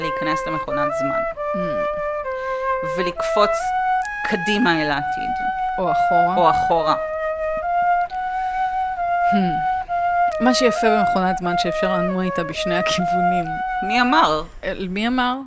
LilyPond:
\new Staff \with { instrumentName = "flute" } { \time 4/4 \tempo 4 = 134 c''4. d''8 e''4 d''4~ | d''4 c''2 e''4 | fis''4 gis''2 fis''4~ | fis''4 f''4 fis''4 dis''4~ |
dis''4 f''4 fis''2 | f''4 fis''4 f''4 dis''4 | f''4 fis''8 f''8 dis''4 cis''4 | dis''4 f''4 fis''2 | }